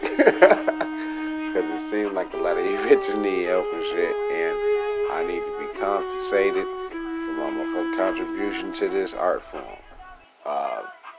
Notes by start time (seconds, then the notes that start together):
0.00 D#4
2.31 G4
3.43 G#4
5.76 F#4
6.92 E4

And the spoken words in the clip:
because it seems like a lot of you bitches need help and shit, and I need to be compensated for my motherfucking contribution to this art form. Uh,